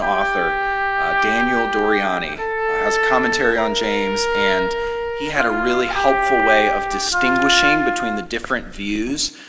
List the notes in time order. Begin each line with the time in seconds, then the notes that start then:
0.00 G4
2.37 A4
3.56 A#4
5.35 F4
5.94 G4
7.11 F4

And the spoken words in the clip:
author, uh, Daniel Doriani, uh, has a commentary on James, and he had a really helpful way of distinguishing between the different views